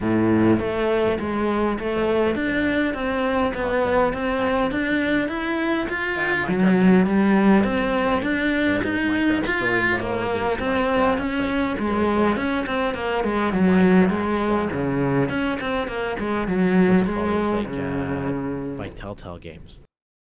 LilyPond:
\new Staff \with { instrumentName = "cello" } { \time 4/4 \tempo 4 = 102 a,4 a4 gis4 a4 | d'4 c'4 b4 c'4 | d'4 e'4 f'4 fis4 | g4 c'4 d'4 dis'4 |
f'4 ais4 c'4 cis'4 | gis4 cis'8 c'8 ais8 gis8 fis4 | gis4 cis4 cis'8 c'8 ais8 gis8 | fis4 gis4 cis2 | }